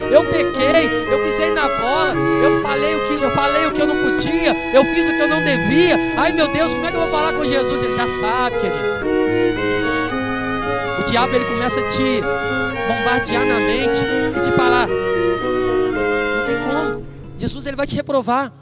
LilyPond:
<<
  \new Staff \with { instrumentName = "oboe" } { \time 4/4 \tempo 4 = 113 dis''2. e''8 fis''8 | cis''4 dis''4 e''4 fis''4 | gis''1~ | gis''4 fis''4 dis''2 |
f''4 fis''2. | f''4 dis''2 f''4 | g''4 gis''4 fis''4 f''4 | dis''2 f''2 | }
  \new Staff \with { instrumentName = "viola" } { \time 4/4 ais'4 gis'8 ais'8 c''4 cis''4 | gis'4 c''4 cis''4 b'4~ | b'1 | cis''2 b'2~ |
b'4 ais'4 c''8 cis''8 dis''4~ | dis''8 cis''4. c''4 cis''4~ | cis''4 c''4 ais'4 gis'4 | ais'4 fis'4 c''4 ais'8 gis'8 | }
  \new Staff \with { instrumentName = "viola" } { \time 4/4 fis'8 f'8 dis'4 gis'4. fis'8 | e'4 gis'2 fis'4 | e'1~ | e'4 fis'2. |
gis'4 fis'8 f'8 dis'4 gis'4~ | gis'4 ais'4 gis'2 | ais'4 dis'4 cis'8 dis'8 f'4 | fis'8 f'8 dis'2 d'4 | }
  \new Staff \with { instrumentName = "tuba" } { \time 4/4 dis'8 cis'8 c'8 ais8 gis4 cis'4 | cis4 gis4 cis'4 dis'4 | e'2 e4 e'8 dis'8 | cis'8 b8 ais4 b2 |
ais8 gis8 dis'4 gis8 ais8 c'4 | cis'4 fis4 gis4 cis'8 c'8 | ais4 gis4 ais8 c'8 cis'4 | fis4 b8 ais8 gis4 ais4 | }
>>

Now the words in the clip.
Eu pequei, eu pisei na bola, eu falei o que eu falei o que eu não podia, eu fiz o que eu não devia. Ai meu Deus, como é que eu vou falar com Jesus? Ele já sabe, querido. O diabo ele começa a te bombardear na mente e te falar: não tem como. Jesus ele vai te reprovar.